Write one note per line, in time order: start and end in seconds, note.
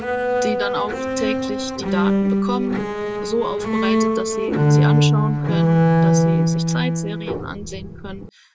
0.00 0.91 B3
0.92 1.83 C4
1.83 2.74 G3
2.75 3.64 G#3
3.64 4.55 A3
4.56 5.47 D3
5.47 7.29 E3